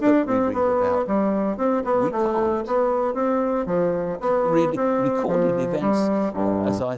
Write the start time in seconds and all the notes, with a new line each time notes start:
0.00 D4
0.26 C4
0.52 B3
1.07 G3
1.57 C4
1.84 B3
2.11 A3
2.67 B3
3.13 C4
3.66 F3
4.20 B3
4.75 C4
5.27 F3
5.80 G3
6.33 G2